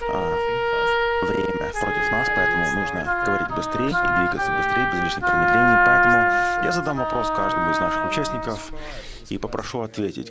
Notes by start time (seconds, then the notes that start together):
0.00 A#4
1.74 G#4
3.05 F4
3.49 D#4
3.91 F4
4.36 G4
5.20 F4
6.94 D#4